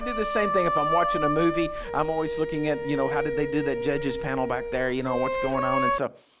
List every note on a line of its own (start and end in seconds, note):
0.00 1.84 D5
1.84 5.06 A#4
5.06 5.52 C5
5.53 5.98 C#5